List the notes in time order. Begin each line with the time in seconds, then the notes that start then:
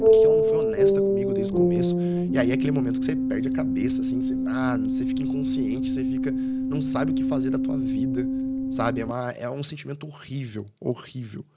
0.00 A3
0.76 G3
1.53 F3
2.27 C4